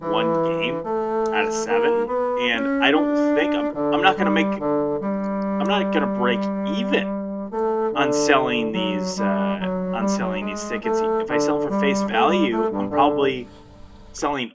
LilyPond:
\new Staff \with { instrumentName = "bassoon" } { \time 4/4 \tempo 4 = 144 e2 a2 | ais4 b4 cis'4 d'4~ | d'4 d4 g4 d4 | g1~ |
g2 a4 d4~ | d4 fis4 g4 fis4 | g8 fis8 gis4 a4 d4 | g4 a8 g8 a8 g,8 d4 | }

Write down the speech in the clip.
one game out of seven. And I don't think I'm I'm not going to make I'm not going to break even on selling these uh, on selling these tickets. If I sell them for face value, I'm probably selling